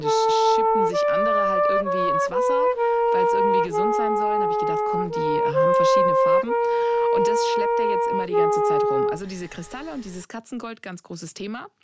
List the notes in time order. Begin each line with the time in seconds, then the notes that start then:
0.00 A4
0.91 D5
1.82 C#5
2.31 B4
2.74 A#4
3.68 G#4
5.09 A#4
5.52 C5
6.46 A#4
8.27 G#4